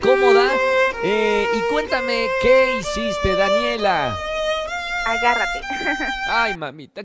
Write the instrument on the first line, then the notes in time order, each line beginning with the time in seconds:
violin
0.02 G4
0.47 C5
0.92 A#4
1.88 C5
2.83 D5
3.78 D#5
4.67 F5
5.62 G5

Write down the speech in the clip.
cómoda eh, y cuéntame qué hiciste, Daniela. Agárrate. Ay, mamita,